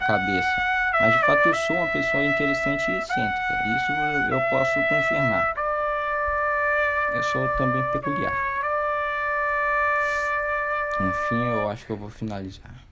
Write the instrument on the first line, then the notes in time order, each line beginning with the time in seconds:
trumpet
0.00 F#5
0.93 E5
1.22 D5
1.52 E5
3.09 F#5
4.30 E5
5.56 D5
8.02 C#5
8.62 D5